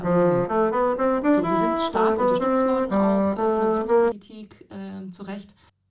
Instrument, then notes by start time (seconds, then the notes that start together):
bassoon
0.03 F3
0.48 A3
0.71 B3
0.97 C4
1.22 D4
1.42 E4
1.93 A3
2.16 B3
2.39 C4
2.90 G3
3.36 A3
3.87 A#3